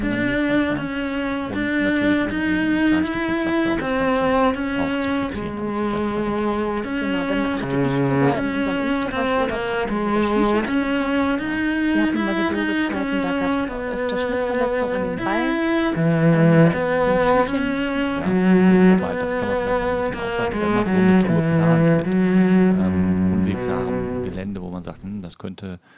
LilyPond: \new Staff \with { instrumentName = "cello" } { \time 4/4 \tempo 4 = 79 d'4 cis'4 d'4 dis'4 | e'4 c'4 cis'4 gis4~ | gis4 cis'4 cis4 cis'4 | c'8 ais8 gis4 cis'4 dis'4 |
e'8 dis'8 cis'4 b2 | e'4 e4 b4 cis'4 | fis4 b4. ais8 gis8 fis8 | e4 fis4 fis,4 b,4 | }